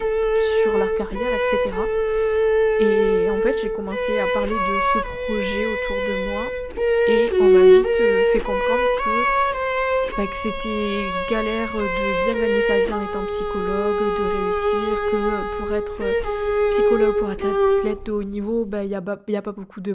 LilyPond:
\new Staff \with { instrumentName = "viola" } { \time 4/4 \tempo 4 = 107 a'2 b'4 a'4~ | a'2. b'4 | cis''4 b'2. | ais'4 fis'4 ais'4 b'4 |
cis''4 c''4 cis''2~ | cis''4 c''4 ais'4 gis'4~ | gis'1~ | gis'8 ais'8 gis'2 g'4 | }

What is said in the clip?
sur leur carrière, etc. Et en fait, j'ai commencé à parler de ce projet autour de moi et on m'a vite euh, fait comprendre que, ben, que c'était galère de bien gagner sa vie en étant psychologue, de réussir, que pour être psychologue, pour être athlète de haut niveau, ben, il n'y a, a pas beaucoup de